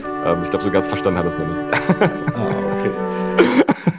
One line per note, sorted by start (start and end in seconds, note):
0.00 2.34 D3
0.00 2.32 D4
0.00 2.31 F#4
0.00 3.46 D5
2.32 2.91 G3
2.32 3.46 B3
2.32 2.92 G4
2.91 3.46 F#3
2.91 3.46 A4